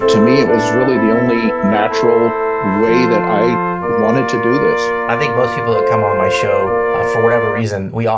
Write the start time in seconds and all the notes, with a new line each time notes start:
0.00 A3 C4 E4 A4
0.45 B3 D4
0.92 C4 E4
1.44 B3
1.87 A3 A4 C5
2.85 F3 F4
3.81 A#3 A#4 D5
5.71 A3 C5
6.66 A#3 A#4 D5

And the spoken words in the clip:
To me, it was really the only natural way that I wanted to do this. I think most people that come on my show, uh, for whatever reason, we all